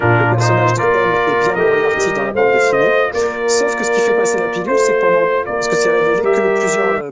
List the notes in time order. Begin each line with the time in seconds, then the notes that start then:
0.00 A#2 D4 F4 A#4
0.39 D#4 C5
0.76 A#3 F4 A#4 D5
1.55 A3 G4 D#5
1.96 G3
2.33 A3 F4 C5 F5
2.72 D#5
3.13 A#3 A#4 D5
4.66 A3 C5
5.45 A#3 A#4 D5
6.21 G3 G4 E5